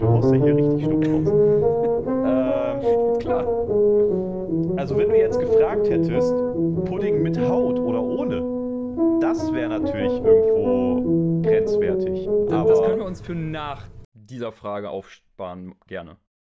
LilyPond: \new Staff \with { instrumentName = "tuba" } { \time 4/4 \tempo 4 = 147 ais,8 c8 d4 dis4 gis4 | ais4 c'4 cis'4 ais4 | b8 ais8 gis4 fis4 e8 fis8 | gis8 a8 b8 a8 gis8 e8 b4 |
e8 fis8 gis8 e8 b2~ | b2 e'4 dis'4 | cis'8 b8 a4 b4 e4 | a8 gis8 fis4 gis8 e8 a4 | }